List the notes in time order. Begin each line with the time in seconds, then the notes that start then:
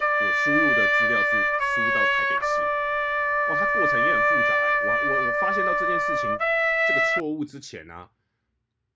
0.00 D5
1.59 C#5
2.41 D5
6.39 E5